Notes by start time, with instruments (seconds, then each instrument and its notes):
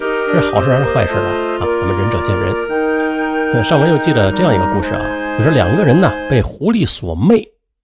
0.00 bassoon D#4, clarinet G4 A#4, flute D#5
0.26 bassoon D4
0.53 bassoon C4, clarinet C5
0.81 bassoon A#3
1.06 bassoon A3, clarinet F4
1.59 bassoon A#3, clarinet A#4, flute D5
2.67 bassoon D#3, clarinet D#4, flute G5
3.76 bassoon D#4
4.30 bassoon G3, flute A#5
4.79 bassoon G#3, clarinet C5, flute G#5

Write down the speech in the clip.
这是好事还是坏事啊？啊，咱们仁者见仁。上文又记得这样一个故事啊，就是两个人呢被狐狸所魅，